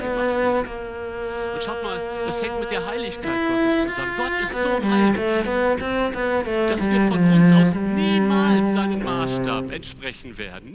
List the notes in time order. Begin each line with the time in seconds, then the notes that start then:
0.00 B3
0.65 A#3
3.23 E4
3.87 F4
4.52 B3
4.82 G3
5.16 A3
5.45 B3
5.80 C4
6.14 B3
6.45 A3
6.79 G3
7.12 F3
7.72 G3
9.03 C3